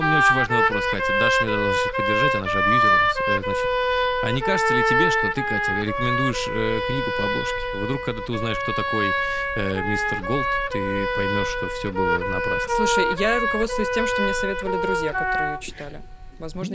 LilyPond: \new Staff \with { instrumentName = "oboe" } { \time 4/4 \tempo 4 = 123 g'4 a'8 b'8 c''4 b'4 | c''4 d''4. c''8 b'4~ | b'4 a'2 gis'4 | cis''4 b'2.~ |
b'4 cis''2. | gis'4 cis''4 b'2~ | b'8 ais'8 b'4 ais'4 cis''4 | b'2 ais'4 fis'4 | }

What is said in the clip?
у меня очень важный вопрос, Катя. Даша меня должна сейчас поддержать, она же абьюзер у нас. Э, Значит, а не кажется ли тебе, что ты, Катя, рекомендуешь э, книгу по обложке? Вдруг, когда ты узнаешь, кто такой э, мистер Голт, ты поймешь, что все было напрасно. Слушай, я руководствуюсь тем, что мне советовали друзья, которые ее читали. Возможно,